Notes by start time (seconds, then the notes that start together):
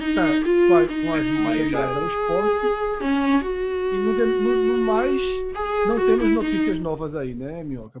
0.00 D#4
0.44 F4
0.89 D#4
1.73 G#4
3.00 C#4
3.41 F#4
5.54 G#4
5.97 F#4
6.20 E4
6.40 D#4